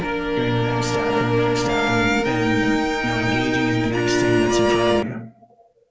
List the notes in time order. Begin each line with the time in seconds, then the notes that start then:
0.00 A#3 D4 A#4
1.68 F5
2.23 D#4 G5
3.91 D4 F4 A#5
4.48 A#3 D5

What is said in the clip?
doing the next step and the next step and, and you know engaging in the next thing that's in front of you